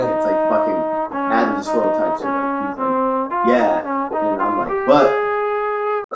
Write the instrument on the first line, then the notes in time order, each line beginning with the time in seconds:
trombone
0.00 D#4
1.12 C#4
1.65 D#4
2.22 C#4
2.76 C4
3.30 F4
3.57 D#4
3.83 C#4
4.13 D#4
4.39 F4
4.68 G4
4.98 G#4